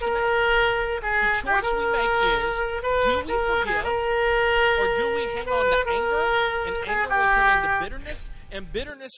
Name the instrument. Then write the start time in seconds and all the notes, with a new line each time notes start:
oboe
0.00 A#4
1.02 G#4
1.46 G4
1.62 A#4
2.82 B4
3.28 A#4
3.66 G#4
3.83 A#4
5.46 B4
5.85 A#4
6.87 G#4
7.09 G4